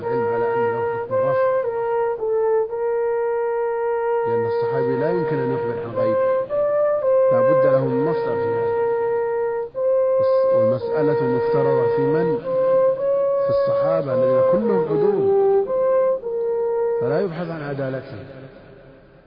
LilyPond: \new Staff \with { instrumentName = "horn" } { \time 4/4 \tempo 4 = 111 ais'2 c''4 ais'4 | a'4 ais'2.~ | ais'2. c''4 | d''4 c''4. ais'4.~ |
ais'2 c''2 | ais'2. c''4 | cis''2 c''4 ais'8 gis'8 | g'4 c''4 ais'2 | }